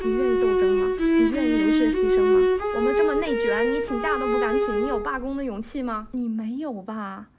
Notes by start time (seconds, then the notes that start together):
0.00 F#4
0.99 E4
1.33 D#4
1.93 F#4
2.59 G#4
3.26 A#4
3.87 G#4